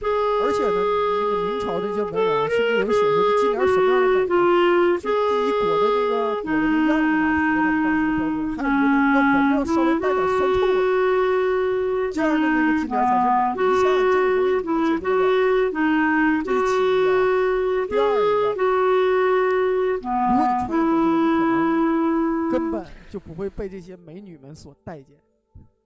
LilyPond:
\new Staff \with { instrumentName = "clarinet" } { \time 4/4 \tempo 4 = 84 gis'2. a'8 ais'8 | gis'4 fis'4 f'4 gis'4~ | gis'4 dis'2. | cis'4. e'8 fis'2~ |
fis'4 dis'4 b4 fis'4~ | fis'8 e'8 fis'4 dis'4 fis'4~ | fis'4 gis'4 fis'2 | b4 e'2. | }